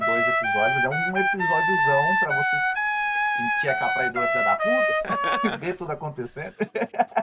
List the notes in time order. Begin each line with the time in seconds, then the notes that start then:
0.00 E5
0.43 G5
0.90 F#5
1.14 G5
1.38 A5
2.29 F#5
2.74 G#5
3.66 F#5
4.14 E5
4.59 D#5
5.08 C#5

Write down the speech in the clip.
dois episódios, mas é um episódiozão pra você sentir aquela traidora filha da puta, ver tudo acontecendo